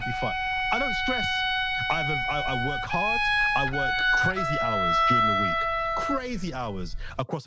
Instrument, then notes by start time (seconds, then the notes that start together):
oboe
0.00 F#5
2.89 G#5
3.72 F#5
4.35 E5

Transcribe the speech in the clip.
be fine. I don't stress. I've, I, I work hard. I work crazy hours during the week, crazy hours across